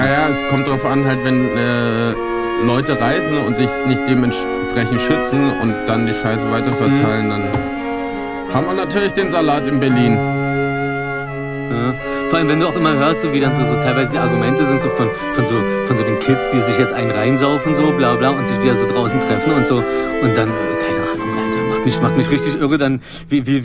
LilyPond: <<
  \new Staff \with { instrumentName = "trumpet" } { \time 4/4 \tempo 4 = 85 f''4 dis''2 cis''4 | dis''4 f''4 fis''4 dis''8 gis''8 | fis''4 f''2. | dis''2 f''2 |
e''2. f''4 | g''4 d''2 f''4 | e''4 d''2 f''4 | e''4 d''4 c''4 b'4 | }
  \new Staff \with { instrumentName = "violin" } { \time 4/4 cis''4 c''2 ais'4 | gis'2 fis'2 | gis'2. ais'4~ | ais'4 gis'2.~ |
gis'4 cis''2 d''4 | c''4. b'16 a'16 b'8 c''8 d''4 | c''2 b'4 a'4 | g'8 a'8 b'4 a'4. gis'8 | }
  \new Staff \with { instrumentName = "viola" } { \time 4/4 gis'2. f'4 | dis'4 cis'2 b8 cis'8 | dis'4 cis'2.~ | cis'4 c'4 cis'2~ |
cis'4 gis'4 a'2 | g'4 a'8 d'8 g'2~ | g'4 a'4 g'4 c'8 d'8 | e'1 | }
  \new Staff \with { instrumentName = "double bass" } { \time 4/4 cis'4 gis2 ais4 | c'4 cis'4 ais4 b4 | c'4 cis'4. c'8 ais8 gis8 | fis4 gis4 cis2~ |
cis4 cis'4 a4 d4 | e4 fis4 g8 a8 b4 | c'4 f4 g4 a8 b8 | c'4 gis4 a4 e4 | }
>>